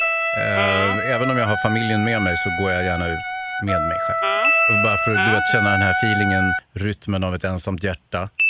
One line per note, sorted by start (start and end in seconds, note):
0.00 1.46 E5
1.46 3.65 F#5
3.67 5.13 E5
5.13 6.59 F#5